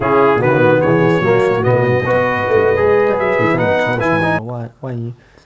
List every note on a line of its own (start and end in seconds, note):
0.00 0.40 C#3
0.00 0.40 C#4
0.00 0.39 E4
0.00 0.42 G#4
0.39 0.82 D#3
0.39 1.22 B3
0.39 0.80 F#4
0.39 0.81 B4
0.81 1.21 E3
0.81 1.21 G#4
0.81 1.63 C#5
1.21 1.62 F#3
1.21 1.63 A#3
1.21 2.04 F#4
1.63 2.04 B2
1.63 2.04 B3
1.63 3.17 D#5
2.04 2.45 B3
2.04 2.76 F#4
2.04 4.39 B4
2.47 2.77 A3
2.76 3.18 G#3
2.76 3.57 G#4
3.18 3.38 F#3
3.18 3.58 E5
3.40 3.61 E3
3.57 4.00 B3
3.57 3.98 D#4
3.57 3.99 F#5
3.99 4.39 E3
3.99 4.20 E4
3.99 4.39 G#5
4.22 4.39 D#4